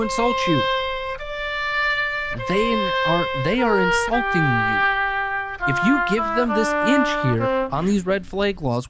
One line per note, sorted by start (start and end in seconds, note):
0.00 1.18 C5
1.18 2.36 D5
2.38 3.56 C5
3.57 4.11 A#4
4.11 5.58 G4
5.59 6.16 F4
6.16 6.45 E4
6.48 7.36 D4
7.39 7.68 C4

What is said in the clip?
insult you. They in- are they are insulting you. If you give them this inch here on these red flag laws